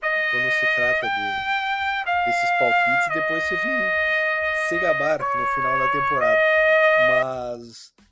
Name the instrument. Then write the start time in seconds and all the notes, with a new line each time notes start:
trumpet
0.02 D#5
1.02 G5
2.05 F5
3.09 D#5
5.20 C#5
6.20 D#5